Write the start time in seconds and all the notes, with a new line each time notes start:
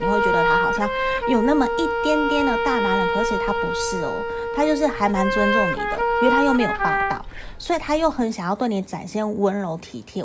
0.00 A#4
0.80 C5
1.21 A#4
5.14 C5
5.76 G#4
5.97 A#4
6.58 G#4
6.78 G4